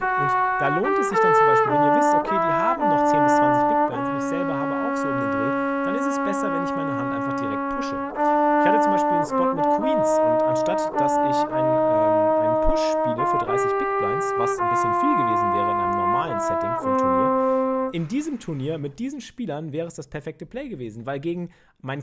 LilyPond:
\new Staff \with { instrumentName = "trombone" } { \time 4/4 \tempo 4 = 107 fis'4. g'8 a'4 d'4 | e'4 d'2 cis'4~ | cis'1~ | cis'2~ cis'8 d'4.~ |
d'8 c'8 d'8 dis'2 d'8~ | d'8 dis'2. f'8 | g'2 f'2~ | f'4 e'4 c'2 | }